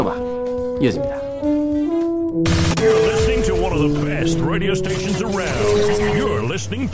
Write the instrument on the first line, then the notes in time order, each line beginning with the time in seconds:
tuba
0.00 B3
0.94 C#4
1.40 D4
1.85 E4
2.31 E3
2.79 A3
3.72 D3
4.18 E3
4.61 F#3
5.56 G#3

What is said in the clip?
음악 이어집니다. You're listening to one of the best radio stations around. You're listening